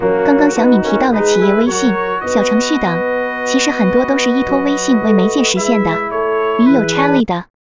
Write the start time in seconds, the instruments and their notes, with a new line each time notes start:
0.00 tuba F#3, trombone A#3, horn C#4, trumpet F#4
0.56 tuba B3, trombone B3, horn D#4
0.83 tuba A#3, trombone C#4
1.11 tuba G#3, trombone D#4, horn G#4, trumpet B4
1.40 trombone E4
1.65 tuba F#3, trombone F#4, horn A#4, trumpet C#5
2.20 tuba B3, horn B4, trumpet D#5
4.46 tuba F#3
5.01 tuba A3
5.55 tuba G#3, trombone E4, trumpet E5
6.11 tuba A3, horn A4, trumpet C#5
6.66 tuba E3, horn G#4, trumpet B4
6.94 trombone D4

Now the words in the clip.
刚刚小敏提到了企业微信、小程序等，其实很多都是依托微信为媒介实现的。云友 Charlie 的